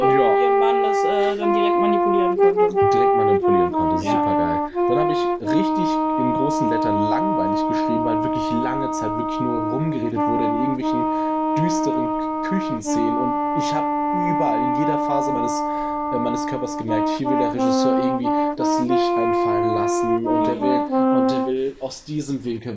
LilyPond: \new Staff \with { instrumentName = "saxophone" } { \time 4/4 \tempo 4 = 89 g'2 f'4. g'16 gis'16 | g'4 f'8 dis'8 d'4 f'4 | dis'1~ | dis'2. d'4 |
dis'2. d'4~ | d'1~ | d'4 dis'8 d'8 c'4 d'8 dis'8 | f'2 dis'8 d'8 c'4 | }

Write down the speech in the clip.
und Ja. ihr Mann das äh, dann direkt manipulieren konnte. direkt manipulieren konnte. Ja. Super geil. Dann habe ich richtig in großen Lettern langweilig geschrieben, weil wirklich lange Zeit wirklich nur rumgeredet wurde in irgendwelchen düsteren Küchenszenen und ich habe überall in jeder Phase meines äh, meines Körpers gemerkt, hier will der Regisseur irgendwie das Licht einfallen lassen und der Mhm. will und der will aus diesem Winkel